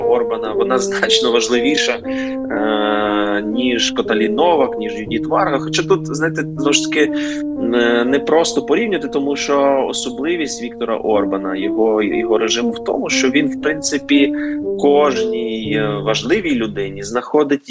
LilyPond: \new Staff \with { instrumentName = "tuba" } { \time 4/4 \tempo 4 = 119 ais4 g4 a4 ais4 | c'4 d'4 dis'4 c'4 | gis4 ais4 dis2~ | dis4 dis'4 d'4 c'4 |
ais1~ | ais2 d'4 e'4 | f'4 ais4 c'4 cis'4 | d'4 g4 a4 d4 | }